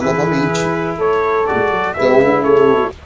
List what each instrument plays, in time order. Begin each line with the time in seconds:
0.00 tuba E3, trombone E4, horn G#4, trumpet B4
0.97 tuba A3, horn A4, trumpet C#5
1.46 tuba G#3, trombone F#4, trumpet D5
1.70 tuba F#3
1.93 tuba G#3, trombone E4, horn B4, trumpet E5
2.43 tuba A3, horn A4, trumpet C#5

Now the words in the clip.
novamente. Então,